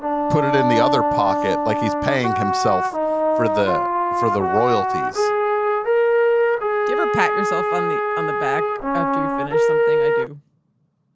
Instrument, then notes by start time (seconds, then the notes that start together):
trombone
0.00 D4
2.23 F#4
2.92 D#4
3.66 F4
4.40 F#4
5.15 G#4
5.85 A#4
6.60 G#4
8.81 C#4
9.50 A#4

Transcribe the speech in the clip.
put it in the other pocket like he's paying himself for the for the royalties. Do you ever pat yourself on the on the back after you finish something? I do.